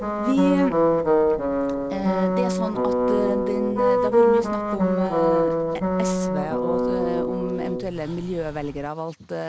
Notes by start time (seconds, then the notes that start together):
0.00 G#3
0.36 F#3
0.69 E3
1.04 D#3
1.36 C#3
2.03 F#3
2.72 B2
3.75 B3
4.11 A#3
4.43 G#3
4.78 F#3
5.09 E3
5.80 F#3
6.47 B2